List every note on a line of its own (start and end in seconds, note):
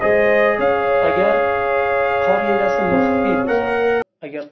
0.00 0.58 G#3
0.00 3.46 G#4
0.00 0.57 C5
0.00 0.58 D#5
0.57 2.89 C#4
0.57 4.02 C#5
0.57 3.47 F5
2.90 3.48 C4
3.46 4.02 A#3
3.46 4.02 A#4
3.46 4.02 F#5